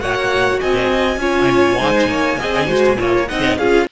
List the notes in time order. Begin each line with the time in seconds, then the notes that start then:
0.00 A#3 F#4 C#5 F#5
0.60 C4 D#5 G#5
1.16 C#4 F4 C#5
1.78 G#3 D#4 C5
2.07 A#3 C#5
2.39 C4 G#4 D#5
2.66 G#3 F#4 C5
2.96 A#3 F4 C#5
3.27 C4 D#4 D#5 F#5
3.57 C#4 F4 G#4 F5